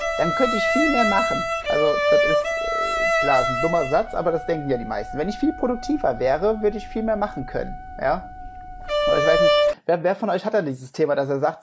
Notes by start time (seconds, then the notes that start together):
0.00 E5
1.65 D5
2.43 E5
4.04 F#5
8.88 D5